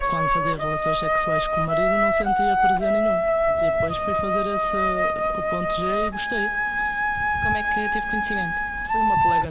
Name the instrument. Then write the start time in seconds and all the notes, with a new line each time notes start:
flute
0.00 C#5
0.58 D#5
1.67 E5
2.23 F#5
2.79 E5
3.88 D#5
6.11 G#5
8.87 A5